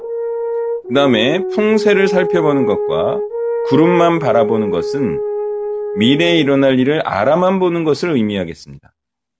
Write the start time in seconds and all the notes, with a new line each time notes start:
0.00 A#4
0.84 F#4
1.66 G#4
3.30 A#4
4.12 G#4